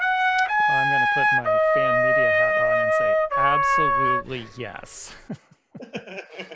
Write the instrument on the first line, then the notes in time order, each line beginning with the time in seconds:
trumpet
0.00 F#5
0.48 G#5
1.44 D#5
3.30 C#5